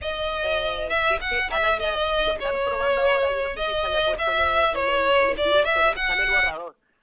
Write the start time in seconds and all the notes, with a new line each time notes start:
0.01 D#5
0.89 E5
1.20 F#5
1.50 E5
1.79 D#5
2.39 C#5
3.56 D#5
4.18 E5
4.74 C#5
5.37 D5
5.64 E5
5.95 F#5